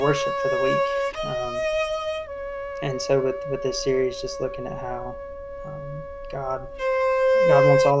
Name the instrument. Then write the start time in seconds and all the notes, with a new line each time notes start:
violin
0.00 C#5
1.14 D#5
2.27 C#5
6.78 C5